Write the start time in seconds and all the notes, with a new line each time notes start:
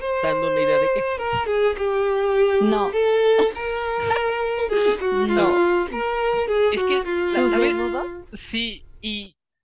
0.00 C5
1.18 A#4
1.46 G#4
1.77 G4
2.92 A4
3.55 A#4
4.68 G#4
5.01 F#4
5.28 F4
5.91 A#4
6.47 G#4
6.76 F#4
7.05 F4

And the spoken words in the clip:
dando una idea de qué. No. no. Es que... ¿Sus desnudos? Sí, y